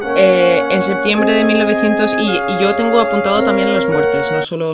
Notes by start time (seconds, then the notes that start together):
0.00 A#3 C#4 C#5 F#5
1.12 C4 G#4 D#5 G#5
2.23 C#4 C#5 F5
3.35 C4 A#4
3.90 A#3 F#5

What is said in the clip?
Eh, en septiembre de 1900, y, y yo tengo apuntado también las muertes, no solo